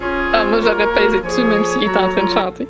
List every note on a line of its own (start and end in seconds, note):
0.00 0.30 C#4
0.00 0.91 F4
0.00 0.57 G#4
0.00 1.22 C#5
0.30 0.60 C4
0.60 1.21 A#3
0.60 1.23 A#4
0.92 1.22 F#4
1.21 1.83 F3
1.21 1.83 G#4
1.21 2.42 C#5
1.21 1.83 G#5
1.83 2.42 F#3
1.83 2.14 F#4
1.83 2.42 A#5
2.15 2.42 F4